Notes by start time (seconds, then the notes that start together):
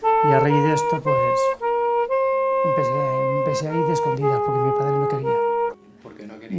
0.02 A4
0.47 A#4
1.04 C5
1.60 A#4
2.08 C5
3.65 A#4
4.18 G#4
5.21 A#4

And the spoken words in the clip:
y a raíz de esto pues empecé, empecé a ir de escondidas porque mi padre no quería. ¿Por qué no quería?